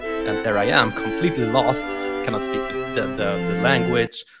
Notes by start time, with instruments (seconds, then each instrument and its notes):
0.00 cello C4, viola E4, violin A4 E5
0.25 violin F#5
0.46 cello B3, viola D4, violin B4 G5
0.90 cello C#4, viola E4, violin A4
1.38 viola D4, cello D4, violin F5
1.82 cello B3, violin G4
2.27 viola C4, cello C4, violin E5
2.72 cello C3
3.17 cello F3, violin A4 F5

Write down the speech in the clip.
And there I am, completely lost. Cannot speak the the the, the language.